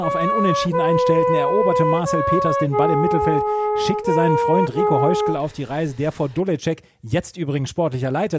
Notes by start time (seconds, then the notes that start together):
0.00 C#5
0.70 B4
2.02 C#5
2.68 G#4
4.02 A#4
4.71 G#4